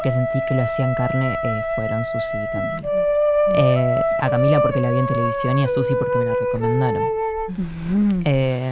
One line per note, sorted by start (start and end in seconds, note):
0.00 2.81 E5
2.82 3.75 D5
3.75 4.22 E5
4.24 4.70 D5
4.70 5.64 C#5
5.64 6.58 B4
6.59 7.53 A4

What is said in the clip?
que sentí que lo hacían carne eh, fueron Susi y Camila. Eh, a Camila porque la vi en televisión y a Susi porque me la recomendaron. Eh,